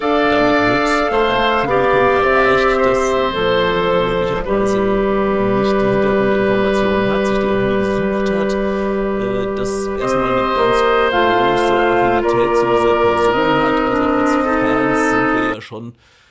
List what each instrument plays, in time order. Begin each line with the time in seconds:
0.00 bassoon D4, clarinet A4, oboe D5, flute F5
1.10 bassoon A3, oboe C5
1.65 bassoon B3, clarinet G4, oboe D5
2.21 bassoon C4, flute E5
2.77 oboe C5
3.32 bassoon F3, clarinet A4, flute D5
4.44 bassoon G3, clarinet G4, oboe B4
9.99 bassoon C4, oboe C5, flute D#5
10.56 bassoon A#3
11.11 bassoon A3, clarinet F4, flute F5
12.22 bassoon A#3, oboe A#4, flute D5
13.32 bassoon C4, clarinet D#4, flute D#5
13.89 clarinet D4
14.44 clarinet D#4, oboe A4